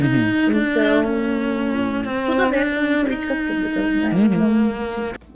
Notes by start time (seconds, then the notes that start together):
0.00 D#4
0.52 D4
1.04 C#4
2.04 C4
2.53 D4
3.09 D#4
4.11 A#3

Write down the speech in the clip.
Uhum. Então, tudo a ver com políticas públicas, né? Uhum. Não,